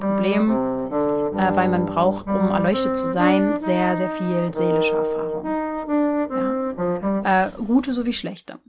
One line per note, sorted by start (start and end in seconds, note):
0.00 0.45 G3
0.46 0.89 C3
0.89 1.30 D3
1.30 2.20 G2
2.26 2.71 G3
2.71 3.16 C4
3.17 3.60 D4
3.60 4.51 D#4
4.54 5.42 D#3
5.42 5.86 D#4
5.86 6.28 D4
6.28 6.73 C4
6.77 6.99 F3
7.01 7.23 G3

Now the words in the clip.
Problem äh, weil man braucht, um erleuchtet zu sein, sehr, sehr viel seelische Erfahrung. Ja. Äh, gute sowie schlechte.